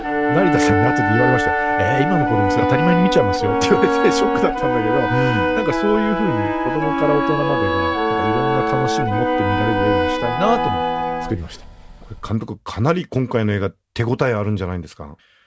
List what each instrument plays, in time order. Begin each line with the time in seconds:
0.00 bassoon D3, clarinet D4, oboe A4, flute F#5
1.16 bassoon D4
2.25 bassoon B3, oboe B4
3.38 bassoon A#3, clarinet C#4, oboe C#5
4.53 bassoon B3, clarinet D#4, oboe B4
5.66 bassoon E4, clarinet E4, flute G#5
6.24 bassoon D#4
6.78 bassoon C#4, oboe C#5
7.37 bassoon B3
7.91 bassoon A3, flute F#5
9.06 bassoon B3, clarinet D#4, oboe B4
10.18 bassoon E3, clarinet B3, flute G#5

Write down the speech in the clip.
成田さんに後で言われました。えー、今の子供それ当たり前に見ちゃいますよって言われて ショックだったんだけど、うん。なんかそういうふうに子供から大人までが、なんかいろんな楽しみ持って見られる映画にしたいなと思って作りました。これ監督かなり今回の映画手応えあるんじゃないんですか？